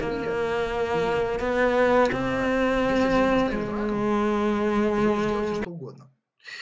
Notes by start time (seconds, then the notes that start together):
0.00 A#3
1.39 B3
2.11 C4
3.50 G#3